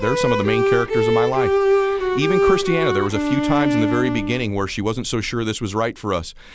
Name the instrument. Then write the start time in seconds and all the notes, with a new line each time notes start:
violin
0.00 B4
0.44 G4
0.89 A4
1.34 G4
1.99 F#4
2.20 G4
2.65 F#4
3.12 D4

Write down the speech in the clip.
They're some of the main characters of my life. Even Christiana, there was a few times in the very beginning where she wasn't so sure this was right for us.